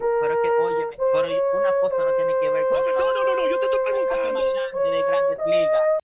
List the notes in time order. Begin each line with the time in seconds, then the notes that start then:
0.00 A#4
0.98 C5
1.27 C#5
1.90 C5
4.72 C#5
5.38 D#5